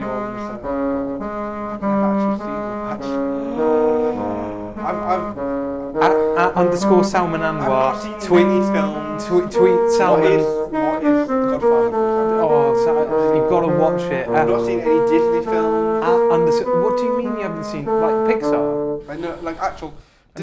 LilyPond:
\new Staff \with { instrumentName = "bassoon" } { \time 4/4 \tempo 4 = 101 gis4 cis4 gis4 g4 | gis4 cis4 dis4 gis,4 | gis4 cis4 dis4 f8 g8 | gis2 g4 gis4 |
ais4 dis4 dis'8 d'8 c'8 ais8 | a4 ais4 dis4 f4 | ais,4 ais4 a4 ais4 | b4 gis4 a4 d4 | }